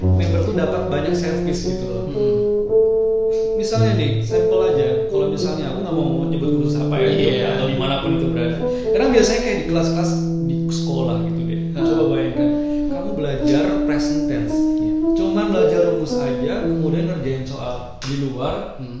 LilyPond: \new Staff \with { instrumentName = "tuba" } { \time 4/4 \tempo 4 = 112 fis,4 fis4 f4 fis4 | gis4 a2 a,4 | a4. g8 fis4 e4 | d4 g4. fis8 e4 |
b8 a8 b4 e2~ | e2 e'4 d'4 | cis'4 d'2 dis'4 | e'4 a4 b4 e4 | }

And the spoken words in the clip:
member tuh dapat banyak service gitu loh. Mm-mm. Misalnya nih, sampel aja. Kalau misalnya aku nggak mau nyebut kursus apa ya, Iya. atau di mana pun itu berada. Karena biasanya kayak di kelas-kelas di sekolah gitu deh. Coba bayangkan, kamu belajar present tense. Iya. Cuman belajar rumus aja, kemudian ngerjain soal di luar, Mhm.